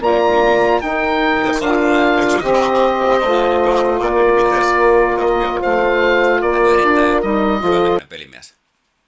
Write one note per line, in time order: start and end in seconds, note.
0.00 0.80 A#3
0.00 0.81 F4
0.00 0.83 D5
0.00 0.81 A#5
0.81 1.61 D#4
0.81 2.42 A#4
0.81 1.61 G5
1.61 2.41 D4
1.61 2.41 F4
1.61 2.39 F5
2.39 3.22 C4
2.39 3.21 G4
2.39 3.99 C5
2.39 3.99 D#5
3.23 4.01 A3
3.23 7.24 F4
3.99 5.61 A#3
3.99 5.59 A#4
3.99 5.19 D5
5.19 5.59 D#5
5.60 6.41 A3
5.60 6.40 C5
5.60 6.41 F5
6.41 6.81 A#3
6.41 7.61 A#4
6.41 7.21 D5
6.83 7.23 D4
7.22 7.62 G3
7.22 7.59 D#4
7.22 7.99 D#5
7.59 7.99 F3
7.59 7.99 F4
7.59 7.99 A4